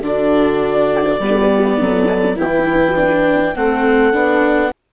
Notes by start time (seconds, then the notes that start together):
0.00 D3 D4 F#4 D5
1.18 G3 B3 G4
1.80 F#3 A4
2.35 E3 E4 B4 G5
2.95 D4
3.55 A3 C4 A4 F#5
4.12 B3 D4